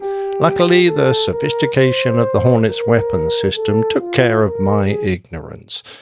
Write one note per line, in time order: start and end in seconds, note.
0.00 0.86 G4
0.86 1.30 A4
1.30 1.74 A#4
1.74 2.63 C5
2.67 3.54 A#4
3.54 3.98 A4
3.98 4.42 F4
4.43 4.85 A#4
4.85 5.07 G#4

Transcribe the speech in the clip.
Luckily, the sophistication of the Hornet's weapon system took care of my ignorance